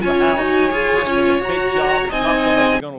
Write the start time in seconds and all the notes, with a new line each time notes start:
0.00 C#4 F4 C#5 G#5
0.36 D#4 F#4
0.71 F4 G#4
1.06 C#4 F4
1.39 F#4 A#5
2.09 C4 D#4 D#5 G#5